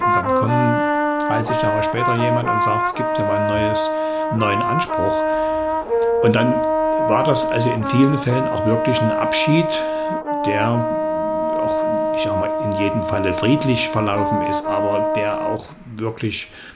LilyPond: \new Staff \with { instrumentName = "trombone" } { \time 4/4 \tempo 4 = 123 f'8 c'8 d'2 dis'4 | f'8 dis'8 f'4 dis'2~ | dis'4 f'4 dis'2 | ais4 dis'2. |
cis'4 dis'2.~ | dis'4 d'4 dis'2~ | dis'1~ | dis'4 d'4 dis'2 | }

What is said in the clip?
Und dann kommen 30 Jahre später jemand und sagt, es gibt ja mal ein neues, einen neuen Anspruch. Und dann war das also in vielen Fällen auch wirklich ein Abschied, der auch, ich sag mal, in jedem Falle friedlich verlaufen ist, aber der auch wirklich